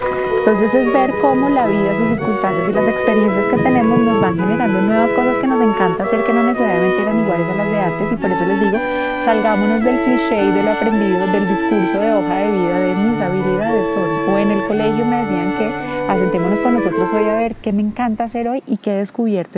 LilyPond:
<<
  \new Staff \with { instrumentName = "trumpet" } { \time 4/4 \tempo 4 = 110 dis''2. e''4 | fis''8 e''8 dis''4 e''8 dis''8 cis''4 | b'4 e''4 cis''4 e''4 | dis''4 e''2 a''4 |
g''4 fis''4 e''4 fis''4 | a''4. g''8 fis''2~ | fis''4 a''2 fis''4~ | fis''2 e''8. d''16 c''4 | }
  \new Staff \with { instrumentName = "saxophone" } { \time 4/4 b'4. cis''8 b'2 | cis''4 b'2~ b'8 a'8 | gis'8 a'8 b'4 a'4 cis''4 | b'2. a'4 |
b'2 a'2~ | a'1~ | a'8 b'8 cis''2 a'4~ | a'4 b'2 a'4 | }
  \new Staff \with { instrumentName = "viola" } { \time 4/4 fis'4 gis'8 ais'8 gis'2 | fis'2 e'2~ | e'2~ e'8 fis'8 g'4 | fis'4 gis'2 cis'4 |
d'2 e'4 d'4 | e'8 d'8 e'4 d'2~ | d'4 e'2 d'4~ | d'2 e'2 | }
  \new Staff \with { instrumentName = "tuba" } { \time 4/4 b8 ais8 gis8 g8 gis8 fis8 e4 | ais4 b8 a8 gis4 a4 | e8 fis8 gis4 a4 ais4 | b4 e2 fis4 |
b2 cis'4 d'4 | cis'2 d'2 | d4 a2 d4 | d'8 cis'8 b8 a8 gis4 a4 | }
>>